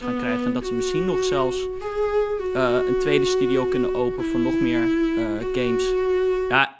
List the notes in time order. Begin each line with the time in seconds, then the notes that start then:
0.01 B3
0.61 F#4
1.81 G#4
2.39 F#4
4.19 E4
5.41 F#4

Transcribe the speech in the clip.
gaan krijgen. En dat ze misschien nog zelfs eh, een tweede studio kunnen openen voor nog meer eh, games. Ja,